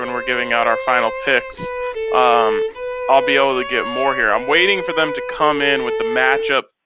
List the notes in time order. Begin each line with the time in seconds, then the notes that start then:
0.00 C5
1.57 B4
1.94 A4
2.74 B4
3.48 C#5
4.26 B4
5.38 A4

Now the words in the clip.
when we're giving out our final picks, um, I'll be able to get more here. I'm waiting for them to come in with the matchup